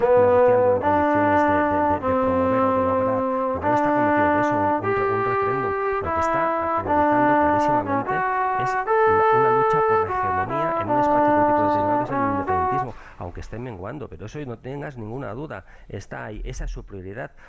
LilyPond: \new Staff \with { instrumentName = "trombone" } { \time 4/4 \tempo 4 = 149 b2 d'2~ | d'4 c'2.~ | c'4 d'2. | g'2. e'4~ |
e'4 d'2~ d'8 cis'8 | fis'2 a'2~ | a'4 fis'4 e'4 d'4~ | d'2 cis'4 fis'4 | }